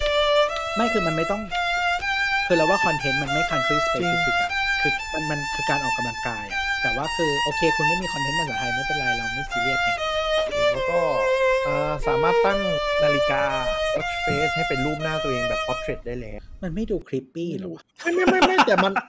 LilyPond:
\new Staff \with { instrumentName = "violin" } { \time 4/4 \tempo 4 = 120 d''4 e''2 f''4 | g''4 a''4 g''8 f''8 e''4 | f''4 g''4 a''2~ | a''4 g''4 ais''4 a''4 |
ais''4 g''2 f''4 | dis''4 d''8 c''2~ c''8 | ais'4 d''2 dis''4 | f''2 dis''2 | }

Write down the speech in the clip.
ไม่คือมันไม่ต้อง คือเราว่าคอนเทนต์มันไม่ country specific อะคือมันมันคือการออกกำลังกายอะ แต่ว่าคือโอเค คุณไม่มีคอนเทนต์ภาษาไทยไม่เป็นไรเราไม่ซีเรียสไง จริงแล้วก็เอ่อสามารถตั้งนาฬิกา watch face ให้เป็นรูปหน้าตัวเองแบบ portrait ได้แล้วมันไม่ดูคลิปปี้หรอวะไม่ไม่ไม่ไม่แต่มัน